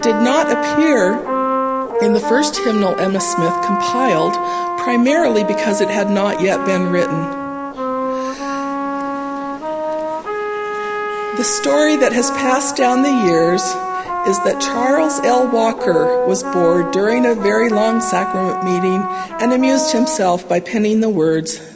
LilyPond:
\new Staff \with { instrumentName = "trombone" } { \time 4/4 \tempo 4 = 95 d'2 c'4 ais8 d'8 | g'4 f'2. | dis'2~ dis'16 cis'4.~ cis'16~ | cis'16 c'4 cis'2 dis'8.~ |
dis'16 gis'2. cis'8.~ | cis'16 fis'2 f'8. cis'4~ | cis'4 b4 cis'4 dis'8 e'8 | fis'2~ fis'8 e'8 dis'4 | }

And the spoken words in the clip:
did not appear in the first hymnal Emma Smith compiled, primarily because it had not yet been written. The story that has passed down the years is that Charles L. Walker was bored during a very long sacrament meeting and amused himself by penning the words,